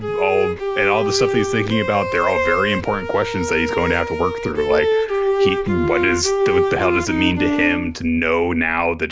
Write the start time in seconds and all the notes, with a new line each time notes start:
0.00 G#4
0.59 G4
1.69 C5
2.84 A#4
4.55 A4
5.08 G4
5.67 F4
6.23 G4
6.79 F4
7.07 D#4
7.35 D4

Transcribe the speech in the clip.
all and all the stuff that he's thinking about, they're all very important questions that he's going to have to work through. Like he what is what the hell does it mean to him to know now that